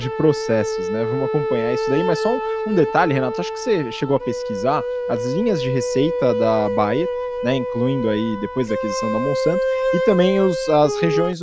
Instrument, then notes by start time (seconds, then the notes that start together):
violin
0.00 A4
4.19 B4
8.67 C5
10.81 G#4